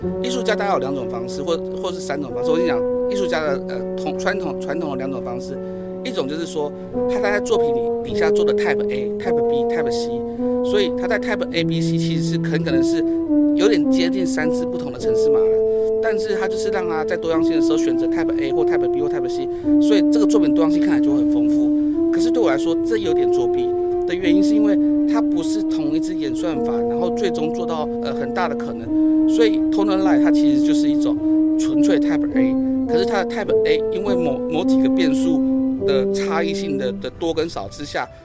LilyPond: \new Staff \with { instrumentName = "tuba" } { \time 4/4 \tempo 4 = 52 fis2 b4 fis4~ | fis2 b8 ais8 gis4 | ais4 b4 e4 e'8 d'8 | c'8 b8 a2 e'4 |
f'4 d'2 e'4 | f'4 d'4 dis'4 ais4~ | ais4 dis'4 d'4 dis'8 d'8 | c'8 ais8 a8 b8 c'4 g4 | }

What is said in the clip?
艺术家大概有两种方式，或或是三种方式。我跟你讲，艺术家的呃同传统传统的两种方式，一种就是说 他在作品里底下做的 Type A、Type B、Type C，所以他在 Type A、B、C 其实是很可能是 有点接近三次不同的城市码了。但是他就是让他在多样性的时候选择 Type A 或 Type B 或 Type C，所以这个作品多样性看起来就会很丰富。可是对我来说，这有点作弊的原因是因为它不是同一只演算法，然后最终做到呃很大的可能。所以 Toner Light 它其实就是一种 纯粹 Type A，可是它的 Type A 因为某某几个变数 的差异性的的多跟少之下，